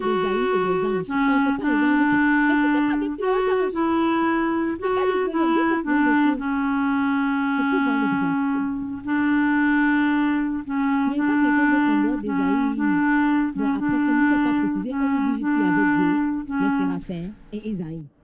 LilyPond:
\new Staff \with { instrumentName = "clarinet" } { \time 4/4 \tempo 4 = 113 fis'2 cis'4 d'4~ | d'2 fis'4 e'4~ | e'4 fis'4 e'4 d'4 | cis'1~ |
cis'4 d'2. | cis'4 d'2 cis'4 | d'4. cis'8 d'2 | cis'4 d'2 cis'4 | }